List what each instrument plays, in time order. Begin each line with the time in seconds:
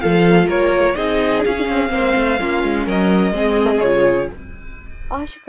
0.00 cello F3, viola F4, violin A4 F5
0.47 cello A#3, violin A#4 C#5
0.95 cello C4, viola D#4, violin G#4 D#5
1.44 cello C#4, viola C#4, violin F5
1.68 cello C4
1.89 cello A#3, viola C4, violin C5
2.16 cello A3
2.39 cello A#3, viola C#4, violin F4
2.63 cello G#3
2.85 cello F#3, violin A#4 D#5
3.31 cello G#3, viola C4, violin G#4
3.80 cello C#3, viola F4, violin C#5